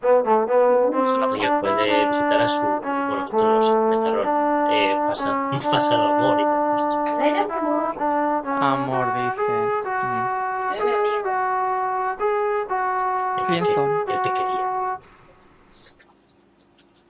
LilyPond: \new Staff \with { instrumentName = "trombone" } { \time 4/4 \tempo 4 = 128 b8 a8 b4 c'4 d'8 e'8 | d'2 cis'4 a4~ | a4 d'2 cis'4 | d'1 |
e'4 d'4 cis'4 fis'4 | gis'4 fis'2 gis'4 | fis'2 gis'4 fis'4~ | fis'4 gis'4 fis'2 | }